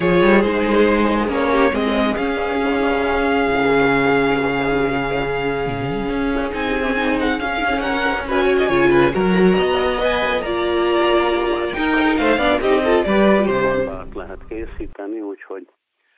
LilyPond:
<<
  \new Staff \with { instrumentName = "violin" } { \time 4/4 \tempo 4 = 138 cis''4 c''2 cis''4 | dis''4 f''2.~ | f''1~ | f''2. gis''4~ |
gis''8 fis''8 f''4 fis''4 gis''4~ | gis''4 ais''2 gis''4 | ais''2. g''4 | f''4 dis''4 d''4 c''4 | }
  \new Staff \with { instrumentName = "violin" } { \time 4/4 gis'2.~ gis'8 g'8 | gis'1~ | gis'1~ | gis'1~ |
gis'2 ais'4 b'8 cis''16 dis''16 | cis''8 b'8 ais'4 dis''2 | d''2. ais'4 | c''8 d''8 g'8 a'8 b'4 c''4 | }
  \new Staff \with { instrumentName = "viola" } { \time 4/4 f'4 dis'2 cis'4 | c'4 cis'2.~ | cis'1~ | cis'2. dis'8. cis'16 |
dis'4 cis'2 fis'4 | f'4 fis'2 b'4 | f'2. dis'4~ | dis'8 d'8 dis'8 f'8 g'2 | }
  \new Staff \with { instrumentName = "cello" } { \time 4/4 f8 g8 gis2 ais4 | gis4 cis'2. | cis1~ | cis2 cis'4 c'4~ |
c'4 cis'2. | cis4 fis4 b2 | ais2. dis'4 | a8 b8 c'4 g4 c4 | }
>>